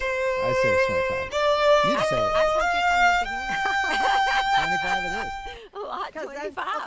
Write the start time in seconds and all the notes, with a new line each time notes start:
0.00 C5
1.31 D5
1.97 D#5
2.60 F5
3.24 G5